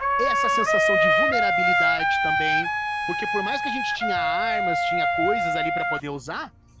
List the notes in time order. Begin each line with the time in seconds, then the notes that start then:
0.00 C#5
0.65 D#5
1.31 F5
1.98 G5
2.63 G#5
4.00 F5